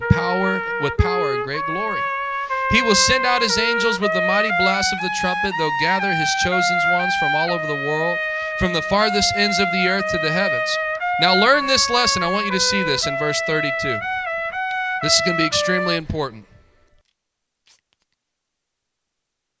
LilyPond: \new Staff \with { instrumentName = "trumpet" } { \time 4/4 \tempo 4 = 120 ais'2 gis'4 cis''4~ | cis''4 c''2 ais'4 | dis''4 f''8 fis''8 gis''4 ais''4 | g''4 f''4 g''4 dis''4~ |
dis''2 f''2 | dis''2 f''4 cis''4~ | cis''4 b'4 e''2 | fis''8 e''8 fis''4 e''4 d''4 | }